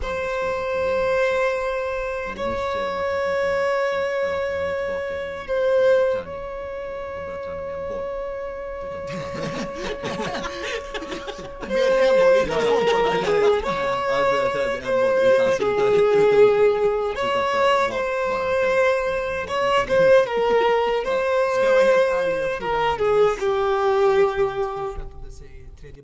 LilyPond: \new Staff \with { instrumentName = "violin" } { \time 4/4 \tempo 4 = 77 c''2. cis''4~ | cis''2. c''4 | cis''1~ | cis''2. c''4 |
ais'4 gis'8 cis''4. c''4 | gis'2 cis''4 c''4~ | c''4 cis''8 c''8 ais'4 c''4~ | c''4 ais'8 gis'8 g'2 | }